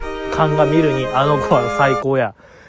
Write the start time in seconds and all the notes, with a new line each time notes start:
0.00 D#4 G4 A#4 D#5
1.01 G#3 G#4 C5
1.51 D5 F5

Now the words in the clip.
鑑みるに、あの子は最高や。